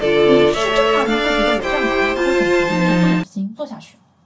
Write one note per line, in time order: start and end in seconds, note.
0.00 0.54 D3
0.00 0.56 F4
0.00 0.53 A4
0.00 0.53 D5
0.53 1.06 A3
0.53 1.63 A4
0.53 1.07 C#5
0.53 1.05 E5
1.05 1.60 D4
1.05 1.60 D5
1.05 1.59 F5
1.60 2.15 E4
1.60 2.17 G4
1.60 3.22 C5
1.60 2.15 G5
2.15 2.69 F4
2.15 2.68 F4
2.15 3.23 A5
2.68 3.23 F3
2.68 3.22 D#4